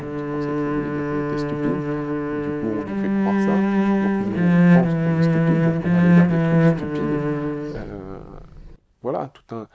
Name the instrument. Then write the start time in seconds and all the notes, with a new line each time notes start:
cello
0.00 D3
2.86 G3
4.36 F3
4.83 E3
5.84 F3
6.29 E3
6.78 D3